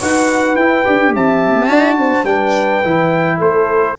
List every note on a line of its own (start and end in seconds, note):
0.00 0.55 D#4
0.00 0.57 F#4
0.00 1.13 B4
0.00 0.56 F#5
0.55 0.83 E4
0.55 0.85 E4
0.55 1.12 G5
0.85 1.14 D4
0.85 1.68 G4
1.14 1.68 C4
1.14 1.70 E5
1.14 2.25 A5
1.68 2.23 D4
1.68 2.25 F#4
1.68 1.98 D5
1.98 2.27 C5
2.23 2.80 G3
2.23 2.83 D4
2.23 3.37 B4
2.23 3.38 G5
2.84 3.40 E3
2.84 3.95 E4
3.37 3.95 A3
3.37 3.94 A4
3.37 3.95 C5